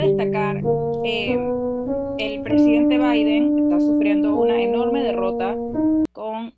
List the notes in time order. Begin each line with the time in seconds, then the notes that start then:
0.00 G3
0.64 A#3
1.26 B3
1.86 C#4
2.49 D4
4.34 A#3
5.74 D#4